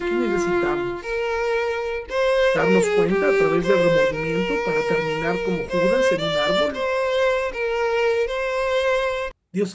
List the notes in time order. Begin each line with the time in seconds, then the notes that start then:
0.00 F4
1.02 A#4
2.09 C5
2.58 A#4
2.83 G#4
3.09 G4
3.63 C5
4.12 A#4
5.69 C5
6.18 D5
6.74 C5
7.53 A#4
8.27 C5